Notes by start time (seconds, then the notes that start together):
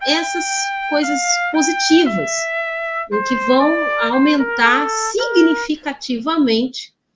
0.00 G5
1.02 F5
1.54 G5
2.05 E5
3.11 C5
3.59 D5
4.12 C5
4.39 A#4
4.64 A4
5.19 A#4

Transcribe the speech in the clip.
essas coisas positivas, em que vão aumentar significativamente